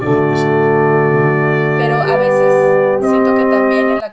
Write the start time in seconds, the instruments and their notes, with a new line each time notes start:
0.00 tuba D3, trombone A3, horn F#4, trumpet D5
2.01 tuba G3, trombone B3, horn G4
2.99 tuba C4, trombone C4, trumpet D#5